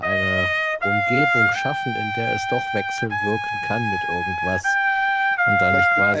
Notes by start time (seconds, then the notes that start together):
0.01 D#5
0.80 F5
1.54 G5
3.09 G#5
4.63 G5
5.37 F5